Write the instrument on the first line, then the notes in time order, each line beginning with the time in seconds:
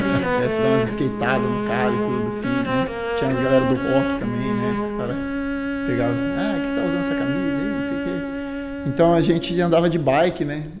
cello
0.00 C#4
0.22 B3
0.42 A3
0.89 G#3
2.43 C#4
2.65 C4
2.86 A#3
3.31 C4
3.75 C#4
4.21 G#3
5.08 C#4